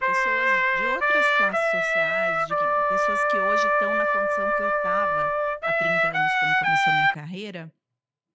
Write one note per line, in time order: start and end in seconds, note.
0.01 1.00 C5
1.00 1.50 D5
1.52 2.49 E5
2.49 5.62 D5
5.62 6.12 E5
6.13 6.63 F#5
6.63 7.13 G5